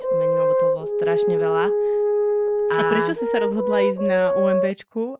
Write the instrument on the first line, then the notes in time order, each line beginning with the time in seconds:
horn
0.00 C5
0.79 G#4
3.15 A#4
3.55 B4
3.96 C#5